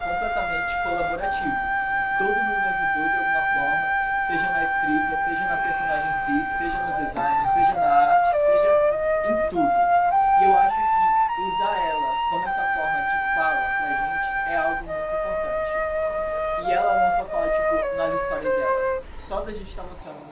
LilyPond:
\new Staff \with { instrumentName = "flute" } { \time 4/4 \tempo 4 = 101 f''2 g''2~ | g''1~ | g''1 | a''8 g''8 f''4 d''4 dis''4 |
f''4 g''4 a''4 ais''4~ | ais''4 g''2.~ | g''4 dis''2. | f''4 dis''4 cis''4 c''4 | }